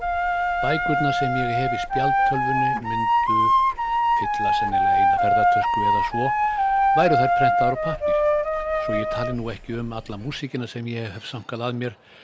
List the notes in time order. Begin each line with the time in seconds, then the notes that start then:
0.00 F5
1.89 G5
2.32 G#5
2.83 A#5
3.25 C6
3.77 A#5
4.23 G#5
4.71 G5
5.17 F5
5.62 A#5
6.11 G#5
6.57 G5
7.04 F5
7.73 D#5
8.00 D5
8.43 D#5